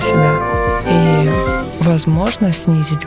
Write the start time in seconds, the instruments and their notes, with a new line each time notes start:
0.00 tuba A3, trombone F4, horn C5, trumpet F5
0.40 tuba A#3, horn A#4, trumpet D5
0.82 tuba B3, trombone D4, horn G4, trumpet G5
1.04 trumpet F5
1.22 tuba C4, trombone C4, trumpet D#5
1.44 trumpet F5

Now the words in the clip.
себя. И возможно снизить